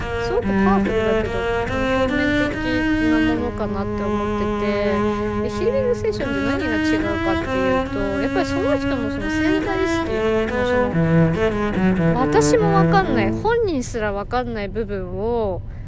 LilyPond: \new Staff \with { instrumentName = "cello" } { \time 4/4 \tempo 4 = 143 ais4 g4 a4 ais4 | c'4 d'4 dis'2 | gis1~ | gis2~ gis8. cis'4 dis'16~ |
dis'8. e'4 c'4 cis'4~ cis'16~ | cis'2 dis'4 e'4 | a4 b4 e4 a8 gis8 | fis8 e8 d4 e4 a,4 | }